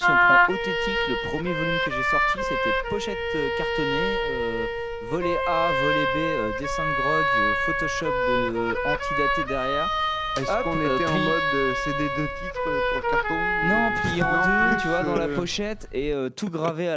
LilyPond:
\new Staff \with { instrumentName = "oboe" } { \time 4/4 \tempo 4 = 127 f'4 ais'2 c''4 | d''4 c''4 ais'2~ | ais'2. c''4~ | c''2 cis''2~ |
cis''4 b'4 ais'8 b'8 cis''4 | dis''2 cis''2~ | cis''2~ cis''8 b'4 ais'8 | gis'2 fis'2 | }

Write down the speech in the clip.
si on prend Othétique, le premier volume que j'ai sorti, c'était pochette euh, cartonnée, euh, volet A, volet B, euh, dessin de grog, euh, Photoshop de euh, antidaté derrière. Est-ce qu'on euh, était en mode euh, CD deux titres euh, pour le carton Non, ou- plié en Non, deux, tu vois, dans la pochette et euh, tout gravé à